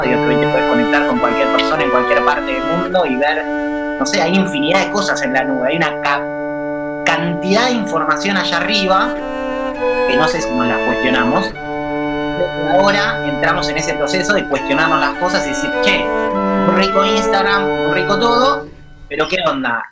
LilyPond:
<<
  \new Staff \with { instrumentName = "oboe" } { \time 4/4 \tempo 4 = 103 fis''2 e''4 d''4 | e''4 fis''2.~ | fis''1~ | fis''1~ |
fis''8. gis''4 a''2 fis''16~ | fis''1~ | fis''4 a''4 fis''2 | e''2 fis''2 | }
  \new Staff \with { instrumentName = "saxophone" } { \time 4/4 a'2. b'4 | a'1~ | a'1~ | a'1~ |
a'8. b'4 cis''2 a'16~ | a'1~ | a'2. b'4~ | b'4 a'2. | }
  \new Staff \with { instrumentName = "horn" } { \time 4/4 d'2 e'4 fis'4 | e'4 d'2.~ | d'1~ | d'1~ |
d'4.~ d'16 e'2 d'16~ | d'1~ | d'4 e'4 d'2~ | d'4 cis'4 d'4 cis'4 | }
  \new Staff \with { instrumentName = "cello" } { \time 4/4 d4 d'4 cis'4 b4 | cis'4 d'2 d4~ | d1~ | d2~ d8. d'4 c'16~ |
c'8. b4 a2 d16~ | d1~ | d4 cis'4 d'8 cis'8 b8 a8 | g4 a4 d2 | }
>>